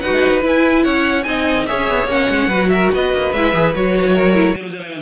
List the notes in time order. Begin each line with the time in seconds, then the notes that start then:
0.00 D#4 F#4 B4 F#5
0.40 E4
0.47 G#5
0.83 C#4 C#5 F#5
1.23 C4 D#4 D#5 G#5
1.66 C#4 G#4 C#5 E5
1.89 B3
2.06 A#3 C#4 F#5
2.29 G#3
2.47 F#3 F#4 B4
2.69 A#4 E5
2.92 B3 B4 D#5
3.13 A#3
3.32 G#3 E4 E5
3.53 E3 G#4
3.75 F#3 F#4 C#5
4.13 A#4
4.34 E4